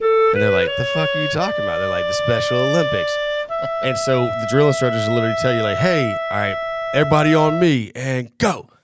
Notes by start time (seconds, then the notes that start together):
0.00 A4
0.34 B4
0.67 C#5
1.38 D5
3.48 E5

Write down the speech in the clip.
And they're like, the fuck are you talking about? They're like, the Special Olympics. and so the drill instructors will literally tell you, like, hey, all right, everybody on me and go.